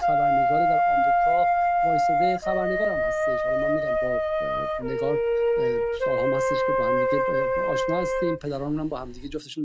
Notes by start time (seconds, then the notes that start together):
0.00 F5
2.41 D#5
4.81 A#4
5.99 C5